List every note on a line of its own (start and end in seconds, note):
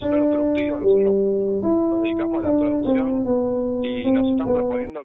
0.01 0.81 D4
0.81 1.62 G3
1.62 2.43 E4
2.43 2.84 D4
2.85 3.25 C4
3.25 4.04 B3
4.04 4.44 C4
4.46 4.86 B3